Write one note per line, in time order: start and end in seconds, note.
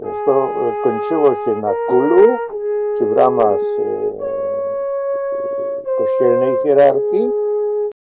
0.02 1.65 G#4
1.65 2.48 A#4
2.50 4.16 G#4
4.18 5.84 C#5
5.84 6.68 C5
6.69 7.92 G#4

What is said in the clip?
Więc to kończyło się na kulu, czy w ramach kościelnej hierarchii.